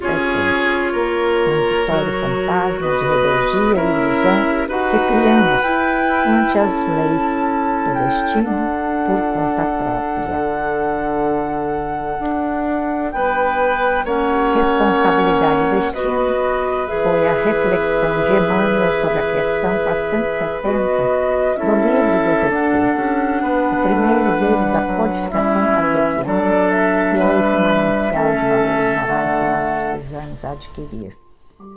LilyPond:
<<
  \new Staff \with { instrumentName = "flute" } { \time 4/4 \tempo 4 = 64 cis''2. dis''4 | e''4 fis''4 g''4 a''4~ | a''8 g''8 fis''2.~ | fis''2 g''4 fis''4~ |
fis''4 dis''4 e''2~ | e''2 dis''4 e''4 | fis''2. e''4 | d''8 e''2~ e''8 fis''4 | }
  \new Staff \with { instrumentName = "oboe" } { \time 4/4 gis'4 ais'2 b'4 | ais'4 b'2 a'4~ | a'1~ | a'2 b'4 cis''4~ |
cis''4 b'2.~ | b'2. a'4~ | a'4 b'2 e'4 | a'4 b'4 a'2 | }
  \new Staff \with { instrumentName = "clarinet" } { \time 4/4 f'2 fis'2 | e'4 fis'4 e'2~ | e'4 d'2.~ | d'2. cis'4~ |
cis'4 fis'4 gis'2~ | gis'2 fis'4 e'4 | d'2. cis'4 | d'2 cis'4 a4 | }
  \new Staff \with { instrumentName = "bassoon" } { \time 4/4 cis'4 ais4 fis4 b4 | cis'4 dis'4 e'4 cis'4~ | cis'4 d'2 d4~ | d4 d'4 b4 ais4~ |
ais4 b4 e2~ | e2 b4 cis'4 | d'8 cis'8 b8 a8 g8 fis8 g8 e8 | fis4 g4 a4 d4 | }
>>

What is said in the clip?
pertence. Transitório fantasma de rebeldia e ilusão que criamos ante as leis do destino por conta própria. Responsabilidade e destino foi a reflexão de Emmanuel sobre a questão 470 do Livro dos Espíritos, o primeiro livro da codificação kardeciana, que é esse manancial de valores morais que nós precisamos adquirir.